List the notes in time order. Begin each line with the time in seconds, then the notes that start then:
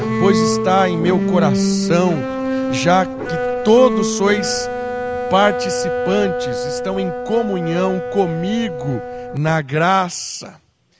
0.00 A3
1.08 G3
2.13 C4
3.24 B3
3.75 A3
4.29 B3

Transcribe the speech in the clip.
pois está em meu coração, já que todos sois participantes, estão em comunhão comigo na graça,